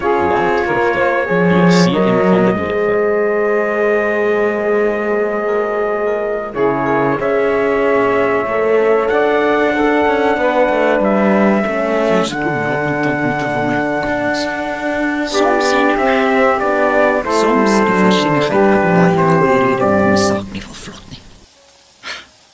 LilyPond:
<<
  \new Staff \with { instrumentName = "trumpet" } { \time 4/4 \tempo 4 = 94 cis''2. dis''4~ | dis''1~ | dis''2~ dis''16 cis''4 e''8.~ | e''2~ e''16 fis''4.~ fis''16~ |
fis''4~ fis''16 e''2 fis''8.~ | fis''1 | d''4 e''4 d''4 c''4~ | c''4 b'4 c''4 d''4 | }
  \new Staff \with { instrumentName = "saxophone" } { \time 4/4 gis'4 ais'8 c''8 cis''2 | c''1~ | c''2~ c''16 gis'4 cis''8.~ | cis''2~ cis''16 d''4 a'8.~ |
a'16 b'2 a'4.~ a'16~ | a'1 | g'2. a'4~ | a'4 g'2. | }
  \new Staff \with { instrumentName = "horn" } { \time 4/4 f'2 gis'4 ais'4 | gis'1~ | gis'2~ gis'16 e'4 gis'8.~ | gis'4~ gis'16 a'2 d'8.~ |
d'2~ d'16 cis'4 d'8.~ | d'1~ | d'4 c'4 d'4 e'4 | d'2 c'2 | }
  \new Staff \with { instrumentName = "cello" } { \time 4/4 cis'8 c'8 ais4 f4 fis4 | gis1~ | gis2~ gis16 cis4 cis'8.~ | cis'4~ cis'16 a4 d'4. cis'16~ |
cis'16 b8 a8 g4 a4 d8.~ | d2 d'2 | b4 c'4 b4 a8 g8 | fis8 d8 g8 f8 e8 c8 g,4 | }
>>